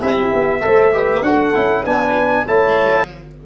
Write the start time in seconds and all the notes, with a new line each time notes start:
0.00 C4 E4 G4 E5
0.33 B3
0.61 A3 A4 C5
0.93 G4 B4
1.22 D4 F#4 A4 F#5
1.54 C#4 E4
1.83 B3 D4 B4 G#5
2.46 A3 E4 C#5 A5